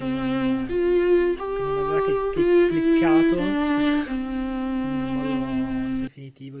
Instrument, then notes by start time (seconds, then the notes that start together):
viola
0.00 C4
0.69 F4
1.38 G4
2.36 F4
2.70 E4
3.37 D4
4.06 C4